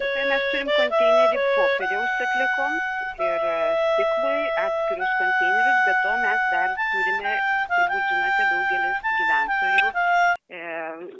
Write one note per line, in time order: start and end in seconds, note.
0.00 0.66 C#5
0.66 0.89 D5
0.90 1.34 E5
1.34 1.79 C#5
1.79 3.15 F#5
3.18 4.98 E5
4.98 6.76 F#5
6.76 7.21 A5
7.22 7.67 G5
7.68 7.88 F5
7.88 9.01 G5
9.02 9.47 A5
9.47 9.92 G5
9.93 10.36 F5